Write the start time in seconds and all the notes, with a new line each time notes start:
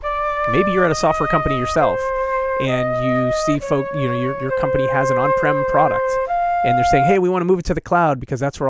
0.02 D5
0.88 D#5
1.79 C5
2.66 D#5
3.60 C#5
4.49 C5
6.27 F5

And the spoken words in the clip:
Maybe you're at a software company yourself and you see folk, you know, your, your company has an on-prem product and they're saying, "Hey, we want to move it to the cloud because that's where